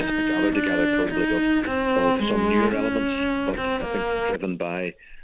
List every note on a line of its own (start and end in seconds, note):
0.00 0.53 D#4
0.53 1.07 D4
1.10 1.64 D#4
1.66 2.19 C4
2.19 2.71 G#3
2.71 3.53 C#4
3.57 3.80 C4
3.80 4.35 A#3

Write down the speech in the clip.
gathered together probably of of some newer elements, but I think driven by